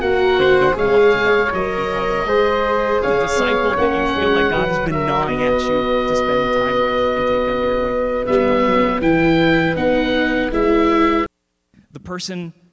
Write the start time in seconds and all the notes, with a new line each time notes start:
0.00 A#3 F#4 A#4 F#5
0.38 C5
0.73 G#3 G#4 C#5 F5
1.53 F#3 A#4 D#5
2.25 G#3 G#4 C5
3.01 C#4 C#5 F5
3.36 B3
3.77 A#3 C#4 F#5
4.15 G#3
4.50 F#3 F#4 B4
4.90 A#4 E5
5.26 B3 B4 D#5
8.26 G3 B3 E5
8.65 F#3
9.01 E3 E4 G5
9.75 B3 D#4 F#5
10.51 G#3 E4 E5